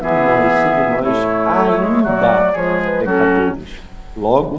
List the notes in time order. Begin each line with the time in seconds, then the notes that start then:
0.00 E3 B3 G#4 E5
1.01 A2 A3 E4 C#5
1.52 A3
1.80 G#3
2.03 F#3 F#4 D5
2.52 F3 G#3 G#4 C#5
2.84 B4
3.04 F#3 C#4 F#4 A4